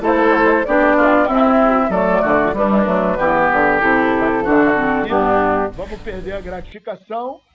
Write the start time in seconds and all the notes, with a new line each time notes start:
0.00 A3 E4 A4 C5
0.65 B3 D4 G4 D5
0.96 F4
1.27 C4 E4 E5
1.89 F#3 A3 A4 D5
2.21 D3 F#4
2.53 G3 D4 B4
2.85 F#3 A3
3.17 E3 B3 G4
3.52 D3
3.79 C3 E4 A4
4.43 D3 D4 F#4
4.74 C4
5.06 G2 B3 D4 G4